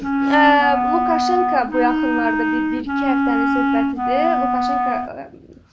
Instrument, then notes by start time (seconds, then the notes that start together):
clarinet
0.00 C#4
0.57 B3
1.68 D#4
2.85 C#4
3.94 B3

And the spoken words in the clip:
Ə, Lukashenko bu yaxınlarda bir 1-2 həftənin söhbətidir. Lukashenko ə,